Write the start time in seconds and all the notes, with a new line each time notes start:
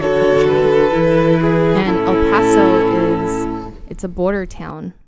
0.00 D3 F#4 A4 C#5
0.48 B4
0.91 E3 E4
1.40 G#4
1.83 A2 C#4 E4 A4